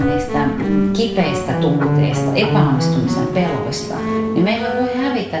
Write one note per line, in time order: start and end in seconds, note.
0.00 0.29 B3
0.29 0.59 A3
0.61 1.22 G3
1.23 1.51 F#3
1.51 1.81 E3
1.85 2.13 D3
2.13 2.43 C#3
2.45 2.75 D3
2.75 3.06 E3
3.06 3.37 F#3
3.38 3.96 G#3
3.96 4.58 A3
4.58 5.19 B3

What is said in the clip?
niistä kipeistä tunteista, epäonnistumisen peloista, niin meillä voi hävitä